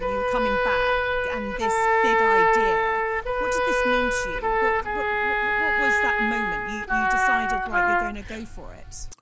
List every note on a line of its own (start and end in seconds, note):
0.00 1.60 B4
1.60 3.22 A4
3.25 4.42 B4
4.42 4.82 A4
4.85 6.87 G#4
6.87 7.68 F#4
7.71 8.12 F4